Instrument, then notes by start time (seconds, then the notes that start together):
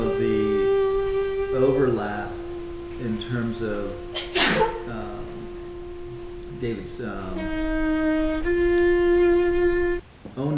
viola
0.01 G4
2.11 F4
7.36 D#4
8.44 F4